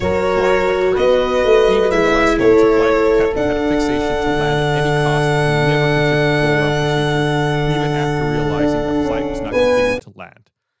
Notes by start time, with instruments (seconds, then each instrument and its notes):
0.00 tuba F#3, viola F#4, horn A#4, violin C#5
0.93 tuba B3, horn B4, violin D#5
1.44 tuba A3
1.90 tuba G#3, viola E4, violin E5
2.39 tuba A3, horn A4, violin C#5
3.35 tuba D4, viola D4, violin F#5
4.29 tuba D3
8.56 tuba D4
9.03 tuba C#4
9.50 tuba B3, horn B4, violin G#5